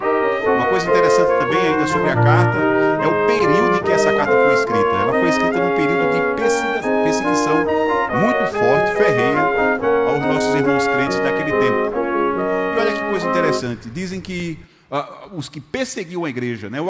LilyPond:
<<
  \new Staff \with { instrumentName = "trumpet" } { \time 4/4 \tempo 4 = 141 dis''2. cis''4 | c''4 ais'2 c''4 | d''4 dis''4 f''4 cis''4 | dis''4 f''2 g''4 |
gis''2 ais''4 dis''4 | gis''4 dis''4 f''4 fis''4~ | fis''4 f''4 dis''2 | cis''4 dis''2. | }
  \new Staff \with { instrumentName = "horn" } { \time 4/4 ais'4 a'8 ais'8 c''4. ais'8~ | ais'8 a'8 f'4 g'4 gis'4~ | gis'4 ais'4 c''4 ais'4~ | ais'8 gis'2~ gis'8 ais'4 |
gis'4 ais'2 dis''8 cis''8 | dis''4 b'8 ais'8 gis'4 ais'4 | gis'2 ais'4 gis'8 fis'8 | f'4 ais'4 gis'4. fis'8 | }
  \new Staff \with { instrumentName = "trombone" } { \time 4/4 g'4 fis'4 f'4. fis'8~ | fis'8 f'16 dis'16 d'4 dis'2 | f'4 dis'8. d'16 c'4 f'4 | dis'4 cis'2. |
dis'4 f'4 dis'8 f'8 fis'4 | gis'4. fis'8 f'8 dis'8 cis'4 | dis'4 cis'2 c'4 | cis'2. c'4 | }
  \new Staff \with { instrumentName = "tuba" } { \time 4/4 dis'8 cis'8 c'8 ais8 a4 ais8 fis8 | dis8 f8 ais,4 dis4 gis4 | g8 f8 g4 a4 ais4 | c'4 cis'4 b4 ais4 |
c'4 d'4 dis'8 cis'8 b8 ais8 | gis8 fis8 gis4 cis'8 c'8 ais4 | c'4 cis'4 fis4 gis4 | ais8 gis8 fis4 gis2 | }
>>